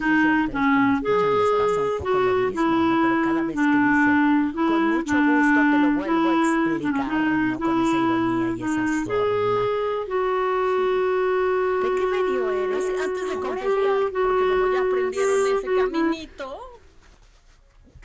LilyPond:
\new Staff \with { instrumentName = "clarinet" } { \time 4/4 \tempo 4 = 119 dis'4 cis'4 gis'2 | fis'4 e'2 d'4~ | d'4 e'4 d'2 | e'4. d'16 cis'16 dis'4 e'4~ |
e'4 dis'4 gis'2 | fis'1~ | fis'2. g'4 | fis'2 g'4 fis'8 e'8 | }